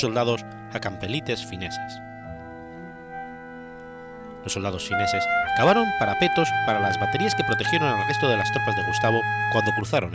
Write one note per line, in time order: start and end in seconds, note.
0.00 4.90 G5
4.90 5.45 F5
5.45 7.63 G5
7.63 9.81 G#5